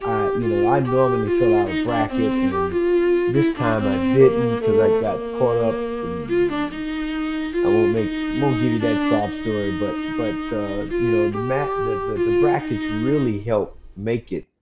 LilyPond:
\new Staff \with { instrumentName = "viola" } { \time 4/4 \tempo 4 = 143 g'4 f'4 g'4 f'4 | dis'8 d'8 c'4 g'8 f'4. | e'8 d'8 c'4 ais4 a4 | ais2. f'8 d'8 |
dis'2 f'4 dis'4~ | dis'4 d'4 dis'2~ | dis'2 f'4 g'4~ | g'4 f'4 dis'2 | }